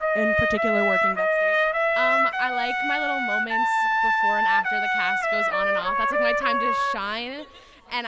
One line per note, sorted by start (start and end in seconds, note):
0.00 0.56 D#5
0.56 1.15 E5
1.16 1.73 D#5
1.73 2.31 E5
2.32 3.48 F#5
3.49 4.64 A5
4.64 5.22 F#5
5.22 5.51 E5
5.51 5.80 D5
5.83 6.12 C#5
6.12 6.41 D5
6.41 6.99 C#5